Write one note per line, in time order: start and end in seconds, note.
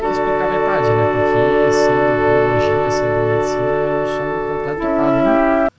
0.00 4.78 D3
0.00 4.77 F#4
0.00 5.23 A4
0.00 4.79 D5
4.77 5.69 C#4
4.77 5.67 E4
4.77 5.69 E5
5.24 5.69 G4